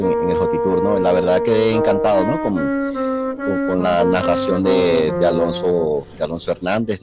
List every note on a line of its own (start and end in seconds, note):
0.00 1.68 A#3
1.70 2.11 D#3
2.11 2.53 D#4
2.53 2.93 C#4
2.93 3.35 C4
3.37 3.77 C#4
3.77 3.97 G#3
3.97 4.18 A#3
4.19 4.61 C4
4.62 5.04 C3
5.06 5.90 F3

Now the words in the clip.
en, el Hoti Tour, ¿no? La verdad que encantado, ¿no? Con, con, la narración de, de, Alonso, de Alonso Hernández,